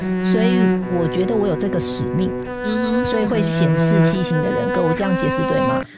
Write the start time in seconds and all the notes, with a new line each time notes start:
0.00 F#3
0.81 B2
2.45 B3
3.32 E3
4.14 B3
5.00 C4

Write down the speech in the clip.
所以我觉得我有这个使命，嗯哼，所以会显示七型的人格。我这样解释对吗？